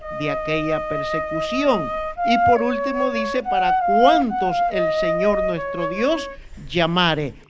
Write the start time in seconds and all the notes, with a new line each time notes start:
0.00 D#5
2.15 F5
2.55 C#5
3.41 F#5
3.80 F5
4.28 F#5
4.50 F5
4.70 D#5
5.55 C#5